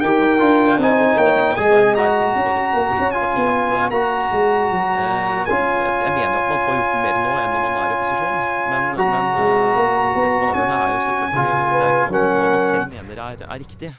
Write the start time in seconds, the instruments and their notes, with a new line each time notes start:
0.00 tuba D#4, trombone G4, horn A#4, trumpet G5
0.39 tuba D4, trombone F4
0.77 tuba C4, trombone D#4, horn C5, trumpet G#5
1.17 tuba A#3, horn C#5, trumpet G5
1.55 tuba G#3, trombone G#4, horn D#5, trumpet G#5
1.95 trombone F#4, trumpet A#5
2.34 tuba C#4, horn C#5
2.73 tuba A#3
2.98 tuba C#4
3.11 trombone F4, trumpet G#5
3.35 tuba B3
3.90 tuba A#3, trombone F#4, trumpet A#5
4.32 tuba G#3
4.70 tuba F#3
5.45 tuba C#4, trombone F4, trumpet G#5
8.96 tuba F#3, trombone F#4, trumpet A#5
9.37 tuba G#3
9.75 tuba A#3
10.14 tuba B3
10.53 tuba C#4, trumpet G#5
11.32 tuba C#3, trombone F4
11.70 horn B4
12.08 tuba F#3, trombone C#4, horn A#4, trumpet F#5